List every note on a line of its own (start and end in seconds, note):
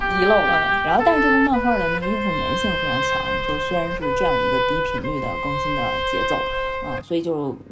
0.00 0.99 G4
0.99 1.49 A4
1.53 2.01 B4
2.01 4.00 C5
4.00 5.00 B4
5.03 7.01 C5